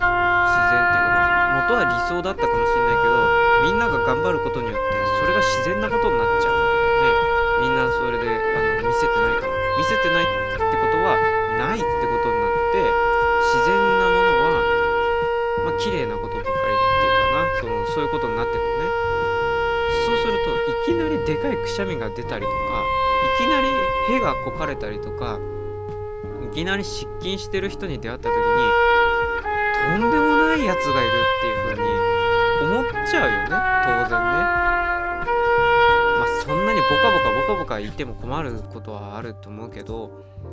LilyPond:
\new Staff \with { instrumentName = "oboe" } { \time 4/4 \tempo 4 = 51 f'2 ais'2 | c''4 ais'2 a'8 ais'8 | c''4 a'4 ais'2~ | ais'2 c''4 ais'4~ |
ais'2. c''4~ | c''4 gis'2. | ais'4 gis'8 ais'8 c''4 ais'4 | gis'8 fis'8 f'4 ais'4 c''4 | }